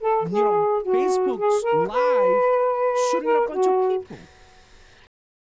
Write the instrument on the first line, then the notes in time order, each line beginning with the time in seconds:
saxophone
0.00 A4
0.30 G#4
0.82 F#4
1.36 G#4
1.61 A#4
1.92 B4
3.22 A#4
3.51 F#4